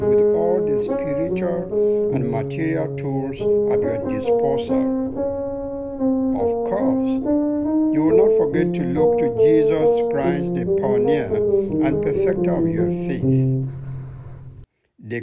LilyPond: \new Staff \with { instrumentName = "tuba" } { \time 4/4 \tempo 4 = 141 gis2 cis'4 fis4 | gis4 cis2. | gis4 cis'8 c'8 ais4 c'4 | cis'2 c'4 ais4 |
c'4 d'4 dis'4 a4 | f4 ais4 a4 ais4 | f4 g8 gis8 ais8 gis8 g8 dis8 | gis8 g8 f8 e8 f4 c4 | }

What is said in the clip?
with all the spiritual and material tools at your disposal. Of course, you will not forget to look to Jesus Christ, the pioneer and perfecter of your faith. The